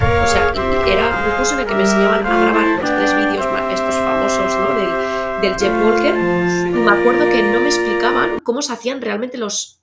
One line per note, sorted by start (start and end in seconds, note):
0.00 0.54 A#3
0.00 0.26 A#4
0.00 0.55 C#5
0.00 0.54 F5
0.26 0.54 G#4
0.54 0.82 C4
0.54 1.10 G4
0.54 1.66 C5
0.54 1.10 E5
0.84 1.12 A#3
1.10 1.69 G#3
1.10 1.66 G#4
1.10 1.66 F5
1.66 2.24 G3
1.66 2.23 G4
1.66 2.22 A#4
1.66 2.23 E5
2.23 2.80 A3
2.23 2.52 F4
2.23 2.79 C5
2.23 2.51 F5
2.52 2.80 E4
2.52 2.81 A5
2.80 3.35 B3
2.80 3.37 D4
2.80 3.36 D5
2.80 3.37 G5
3.35 5.60 C4
3.35 5.59 G4
3.35 6.71 C5
3.35 5.59 E5
5.59 6.20 A3
5.59 8.39 F4
5.59 6.14 F5
6.14 6.76 F3
6.14 6.70 A5
6.71 8.39 A#3
6.71 8.39 D5
6.71 8.39 A#5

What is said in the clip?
O sea, y era un curso en el que me enseñaban a grabar los tres vídeos estos famosos, ¿no? Del, del Jeff Walker. Y me acuerdo que no me explicaban cómo se hacían realmente los.